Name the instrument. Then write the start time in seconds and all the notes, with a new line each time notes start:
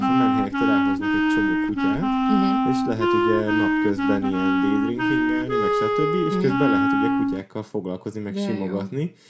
clarinet
0.00 C4
0.51 C#4
0.98 D#4
1.73 C#4
1.98 C4
2.97 F4
3.43 D#4
3.94 C#4
4.20 C4
4.30 C#4
4.96 D#4
5.46 G#4
6.44 C#4